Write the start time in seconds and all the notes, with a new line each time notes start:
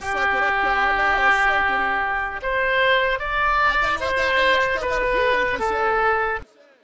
0.00 G4
2.42 C5
3.19 D5
4.00 C5
4.81 B4
5.59 A4